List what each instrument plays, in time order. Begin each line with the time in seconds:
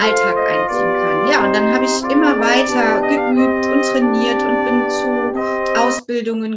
0.00 tuba A3, trombone F4, horn C5, trumpet F5
0.35 trumpet D#5
0.68 tuba B3, horn G4, trumpet D5
1.34 tuba C4, trombone D#4, trumpet C5
2.01 trombone F4, horn G#4, trumpet D5
2.34 trombone D#4
2.65 tuba B3, trombone D4, horn G4
3.02 trumpet D#5
3.17 trumpet F5
3.34 trombone C4, tuba C4, trumpet D#5
3.99 trombone D4, trumpet D5
4.69 tuba B3
5.32 tuba C4, trombone C4, trumpet D#5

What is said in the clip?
Alltag einziehen kann. Ja, und dann habe ich immer weiter geübt und trainiert und bin zu Ausbildungen